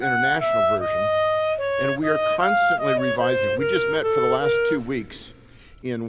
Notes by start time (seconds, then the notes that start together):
0.00 F#5
0.39 E5
0.79 D#5
1.58 C#5
2.02 D#5
2.39 F5
2.78 D#5
2.98 C#5
3.18 C5
3.58 A#4
4.00 A4
4.39 A#4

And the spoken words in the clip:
International Version, and we are constantly revising it. We just met for the last two weeks in